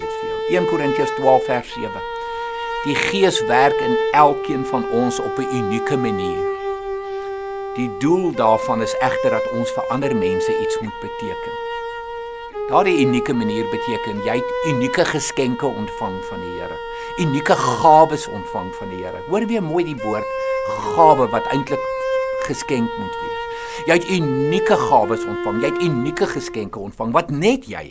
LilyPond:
\new Staff \with { instrumentName = "violin" } { \time 4/4 \tempo 4 = 72 a'2 ais'2 | a'4 g'2.~ | g'2 c''2 | a'4 ais'2 gis'4 |
ais'4 b'4 ais'2~ | ais'1 | c''4 gis'8 ais'8 c''4 ais'4~ | ais'4 a'4 f'2 | }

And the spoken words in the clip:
dit vir jou. 1 Korintiërs 12 vers 7. Die Gees werk in elkeen van ons op 'n unieke manier. Die doel daarvan is egter dat ons vir ander mense iets moet beteken. Daardie unieke manier beteken jy het unieke geskenke ontvang van die Here. Unieke gawes ontvang van die Here. Hoor weer mooi die woord gawe wat eintlik geskenk moet wees. Jy het unieke gawes ontvang. Jy het unieke geskenke ontvang wat net jy